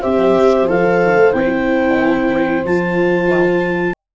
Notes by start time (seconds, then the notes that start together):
0.00 C4 G4 C5 E5
0.68 F3 A4 F5
1.15 A3
1.32 C4 E4 G5
2.64 F3 F4 A5